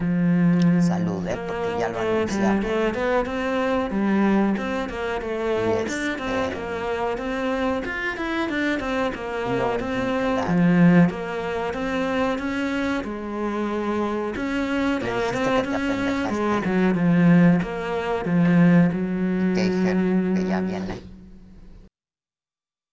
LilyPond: \new Staff \with { instrumentName = "cello" } { \time 4/4 \tempo 4 = 92 f2 ais4 a8 g8 | a8 b8 c'4 g4 c'8 ais8 | a4 d'8 c'8 ais4 c'4 | f'8 e'8 d'8 c'8 ais4 c'4 |
f4 ais4 c'4 cis'4 | gis2 cis'4 ais8 c'8 | cis'4 gis8 fis8 f4 ais4 | f4 fis2. | }